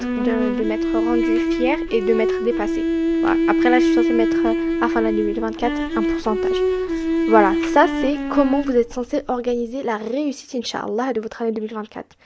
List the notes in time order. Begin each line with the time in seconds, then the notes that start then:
0.00 B3
0.62 E4
1.88 F#4
2.50 E4
5.61 D4
5.89 E4
6.25 F#4
6.88 E4
7.80 D4
8.13 C#4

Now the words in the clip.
de m'être rendu fier et de m'être dépassé. Voilà. Après là je suis censée mettre euh, à fin de l'année 2024 un pourcentage. Voilà, ça c'est comment vous êtes censé organiser la réussite, Inch'Allah, de votre année 2024.